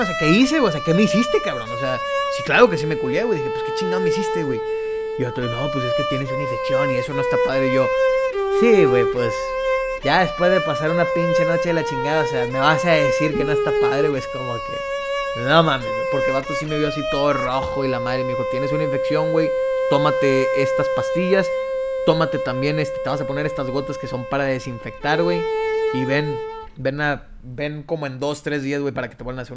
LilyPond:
\new Staff \with { instrumentName = "violin" } { \time 4/4 \tempo 4 = 72 e''8 d''4. cis''4 a'4~ | a'2~ a'8 d''4 c''8~ | c''8 b'8 c''4 g'4 c''4 | d''4 c''4 ais'4 c''4 |
gis'4 cis''2 c''8. cis''16 | dis''8. cis''16 c''2.~ | c''1~ | c''2 a'2 | }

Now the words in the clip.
O sea, ¿qué hice, güey? O sea, ¿qué me hiciste, cabrón? O sea, sí, claro que sí me culié, güey. Dije, pues, ¿qué chingados me hiciste, güey? Y yo, no, pues es que tienes una infección y eso no está padre. Y yo, sí, güey, pues, ya después de pasar una pinche noche de la chingada, o sea, me vas a decir que no está padre, güey. Es como que, no mames, güey. Porque el vato sí me vio así todo rojo y la madre me dijo, tienes una infección, güey. Tómate estas pastillas. Tómate también, este, te vas a poner estas gotas que son para desinfectar, güey. Y ven, Ven, a, ven como en dos, tres días, güey, para que te vuelvan a hacer